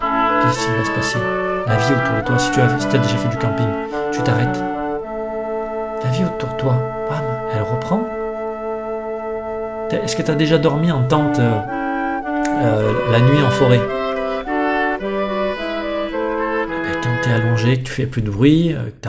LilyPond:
<<
  \new Staff \with { instrumentName = "flute" } { \time 4/4 \tempo 4 = 108 a'8 b'8 cis''4 d''4 e''4 | fis''4 e''2 fis''4~ | fis''4 e''2.~ | e''1~ |
e''1 | fis''4 g''4 fis''4 d''4~ | d''4 e''4 fis''4 d''4 | e''8 d''8 c''4 b'2 | }
  \new Staff \with { instrumentName = "oboe" } { \time 4/4 e'4 a'2 g'4 | fis'4 b'4 a'2~ | a'1~ | a'1~ |
a'1~ | a'2. b'4~ | b'4 c''8 b'8 a'4 b'4~ | b'4. a'8 gis'2 | }
  \new Staff \with { instrumentName = "clarinet" } { \time 4/4 cis'8 d'8 e'4 fis'4 b8 cis'8 | d'2 cis'4 d'4~ | d'4 cis'2.~ | cis'1~ |
cis'1 | d'4 e'4 d'4 fis'4 | g'2 fis'4 g'8 fis'8 | e'1 | }
  \new Staff \with { instrumentName = "bassoon" } { \time 4/4 a,4 a8 gis8 fis4 e4 | b8 a8 g4 a4 d8 e8 | fis8 d8 a2.~ | a1~ |
a1 | d'4 cis'4 d'4 b4 | g4 c'4 d'4 g4 | gis4 a4 e2 | }
>>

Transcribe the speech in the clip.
Qu'est-ce qui va se passer? La vie autour de toi, si tu as, as déjà fait du camping, tu t'arrêtes. La vie autour de toi, bam, elle reprend. Est-ce que tu as déjà dormi en tente euh, euh, la nuit en forêt? Ah ben, Quand tu es allongé, que tu fais plus de bruit, euh, que tu